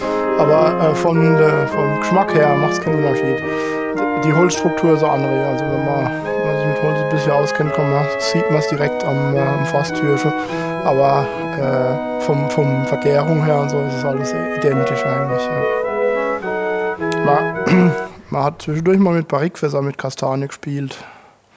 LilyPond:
<<
  \new Staff \with { instrumentName = "trumpet" } { \time 4/4 \tempo 4 = 106 gis'2 ais'4 c''4 | d''4 dis''2 f''4 | g''2. gis''4~ | gis''4. e''2 fis''8~ |
fis''8 gis''4 fis''4 gis''4.~ | gis''8 fis''2.~ fis''8~ | fis''4 dis''4 e''4 dis''4 | e''4 fis''4 gis''4 fis''4 | }
  \new Staff \with { instrumentName = "horn" } { \time 4/4 dis'4 f'4 dis'2 | f'4 g'4 ais'2~ | ais'2. c''4~ | c''4. cis''2 b'8~ |
b'1~ | b'1~ | b'2 cis''4 b'4~ | b'4 a'4 gis'4 ais'4 | }
  \new Staff \with { instrumentName = "trombone" } { \time 4/4 c'2 ais4 gis4~ | gis4 ais4 g'4 f'4 | dis'1~ | dis'4 gis'4. a'4 dis'8~ |
dis'8 e'4 fis'4 e'4.~ | e'8 dis'2.~ dis'8~ | dis'4 gis'4 fis'2 | b8 cis'8 dis'4 e'2 | }
  \new Staff \with { instrumentName = "tuba" } { \time 4/4 gis8 g8 f4 g4 gis4 | f4 dis4 dis'4 d'4 | dis'2 dis4 gis4~ | gis4. cis'4 a4 b8~ |
b8 e4 dis'4 e8 fis8 gis8 | e8 b2.~ b8~ | b2 ais4 b8 a8 | gis4 fis4 e4 fis4 | }
>>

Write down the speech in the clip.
Aber äh, von, de, vom Geschmack her macht es keinen Unterschied. Die Holzstruktur ist eine andere. Also wenn man, wenn man sich mit Holz ein bisschen auskennt, kann man, sieht man es direkt am, äh, am Fasstürchen. Aber äh, vom, vom Vergärung her und so ist es alles identisch eigentlich. Ja. Man, man hat zwischendurch mal mit Barrikfässer mit Kastanie gespielt.